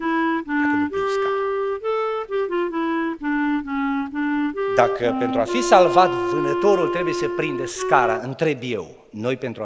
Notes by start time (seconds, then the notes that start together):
0.00 E4
0.45 D4
0.89 G4
1.81 A4
2.29 G4
2.48 F4
2.70 E4
3.20 D4
3.63 C#4
4.11 D4
4.53 G4
5.01 C4
5.45 F4
7.75 F#4